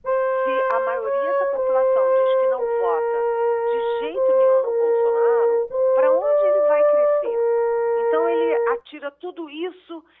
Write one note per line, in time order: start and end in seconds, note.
0.04 1.03 C5
1.03 1.54 C#5
1.55 2.58 C5
2.58 4.13 A#4
4.14 4.64 C5
4.64 5.67 A#4
5.70 6.21 C5
6.21 7.24 D5
7.24 8.80 A#4